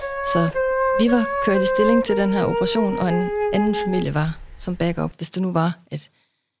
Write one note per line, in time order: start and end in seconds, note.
0.00 0.51 C#5
0.53 1.04 C5
1.06 1.54 C#5
1.54 2.05 C5
2.06 3.06 A#4
3.06 4.08 G#4